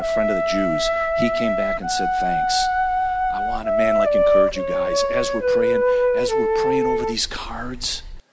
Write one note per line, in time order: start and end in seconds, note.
0.00 1.79 E5
1.80 3.59 F#5
3.63 4.05 E5
4.05 4.50 D5
4.53 5.41 C#5
5.41 6.27 B4
6.27 7.17 A4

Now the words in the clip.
a friend of the Jews. He came back and said, Thanks. I want to, man, like encourage you guys as we're praying, as we're praying over these cards,